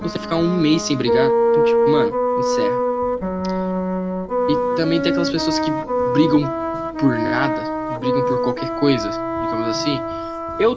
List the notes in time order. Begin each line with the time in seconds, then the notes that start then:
0.00 G#3
1.05 A#3
2.09 B3
3.20 F#3
4.28 B3
4.80 C#4
5.35 D#4
5.86 B3
6.39 E4
6.93 D#4
8.01 B3
8.56 E4